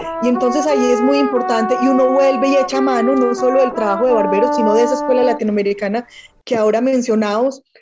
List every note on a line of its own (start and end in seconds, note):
0.00 0.34 E4
0.34 0.68 F#4
0.69 1.35 G#4
1.35 2.70 F#4
2.70 3.37 G4
3.37 3.70 F#4
3.73 4.07 E4
4.07 5.41 D4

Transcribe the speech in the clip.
Y entonces ahí es muy importante y uno vuelve y echa mano no solo del trabajo de barberos, sino de esa escuela latinoamericana que ahora mencionamos,